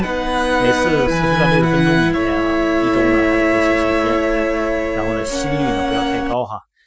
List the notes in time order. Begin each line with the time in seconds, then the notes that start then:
0.00 B3 D#4 B4 F#5
1.05 E3 E4 G#5
1.62 F#5
2.12 A3 C#5 E5
5.28 A#3 C#4 F#5